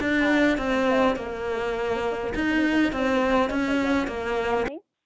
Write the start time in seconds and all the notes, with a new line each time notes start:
0.00 D4
0.57 C4
1.16 A#3
2.34 D#4
2.92 C4
3.50 C#4
4.07 A#3